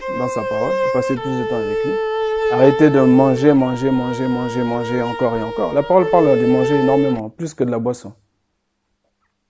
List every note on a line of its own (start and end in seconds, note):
0.00 1.16 C5
1.16 3.56 A4
3.59 5.96 A#4
5.96 7.16 A4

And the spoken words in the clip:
dans sa parole, à passer plus de temps avec lui. Arrêter de manger, manger, manger, manger, manger encore et encore. La parole parle du manger énormément, plus que de la boisson.